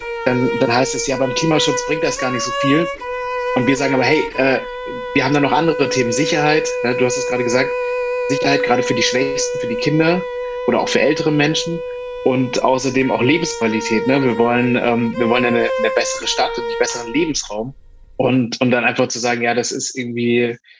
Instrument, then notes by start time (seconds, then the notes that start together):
violin
0.00 A#4
1.09 B4
2.16 C#5
3.00 B4
3.77 A#4
4.33 B4
13.00 A#4
15.13 C5
16.23 A#4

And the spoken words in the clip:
dann, dann heißt es ja, beim Klimaschutz bringt das gar nicht so viel. Und wir sagen aber, hey, äh, wir haben da noch andere Themen. Sicherheit, ne, du hast es gerade gesagt, Sicherheit gerade für die Schwächsten, für die Kinder oder auch für ältere Menschen und außerdem auch Lebensqualität. Ne? Wir wollen, ähm, wir wollen eine, eine bessere Stadt und einen besseren Lebensraum. Und, und dann einfach zu sagen, ja, das ist irgendwie